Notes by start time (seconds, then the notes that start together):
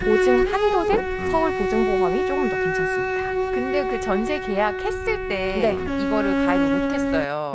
0.00 F#4
0.46 G#4
0.95 F#4
5.86 C#4